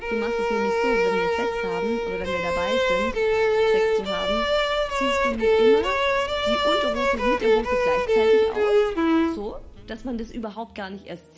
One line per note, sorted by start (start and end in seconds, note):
0.00 2.23 A#4
2.23 3.13 C5
3.13 4.03 A4
4.05 4.89 D5
4.89 5.34 C#5
5.39 5.83 A4
5.83 6.27 C#5
6.27 6.94 D5
6.94 7.17 C#5
7.18 7.40 B4
7.40 7.63 A4
7.64 8.07 B4
8.07 8.51 A4
8.54 8.95 G#4
8.95 9.40 E4